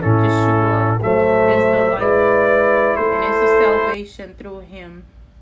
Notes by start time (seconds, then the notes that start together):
0.00 A2 C#4 E4 A4
1.00 F#3 A3 C5 E5
1.98 G#3 E4 B4 D5
2.96 A3 A4 C5